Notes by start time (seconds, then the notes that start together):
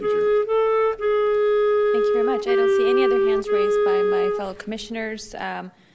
0.00 G#4
0.45 A4
0.98 G#4
2.45 G4
3.44 G#4